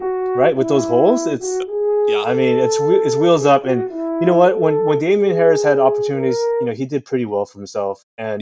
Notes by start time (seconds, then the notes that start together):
0.00 F#4
0.55 E4
1.40 F#4
1.67 G#4
2.23 A4
3.33 G#4
3.64 F#4
3.90 E4
4.47 A4
5.06 G#4
6.14 A#4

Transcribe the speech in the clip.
right? With those holes, it's yeah. I mean, it's it's wheels up, and you know what? When when Damien Harris had opportunities, you know, he did pretty well for himself, and